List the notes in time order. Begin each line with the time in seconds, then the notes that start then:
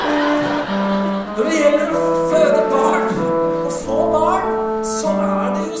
0.03 D4
0.67 G3
1.25 G#3
1.89 E3
2.51 A3
3.15 E3
3.82 A2
4.40 A3
5.04 G3